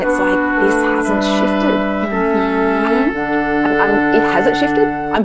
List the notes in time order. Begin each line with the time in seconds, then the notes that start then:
0.00 B3 D4 F#4 B4
0.55 A3
1.03 G3 B4 E5
2.09 A3 C#4 A4
3.11 D3 D4 F#5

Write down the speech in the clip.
it's like this hasn't shifted. Mm-hmm. I'm, I'm, it hasn't shifted. I'm